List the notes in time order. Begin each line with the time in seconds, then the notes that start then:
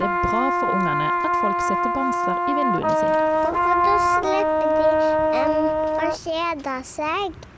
0.00 F4
2.81 D#4
3.53 F4
4.22 D#4